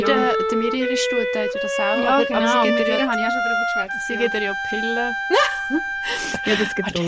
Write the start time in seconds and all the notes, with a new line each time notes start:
0.01 A4
0.79 B4
1.54 C#5
2.30 D5
3.07 F5
3.87 G5